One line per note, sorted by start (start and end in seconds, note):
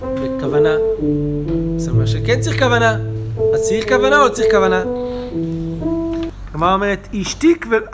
0.01 0.49 C4
0.50 0.98 A3
0.99 1.45 D3
1.45 1.91 E3
1.91 3.36 A2
3.37 3.84 A3
3.84 4.32 G#3
4.37 4.83 A3
4.83 5.31 B3
5.31 5.79 E3
5.80 6.29 E4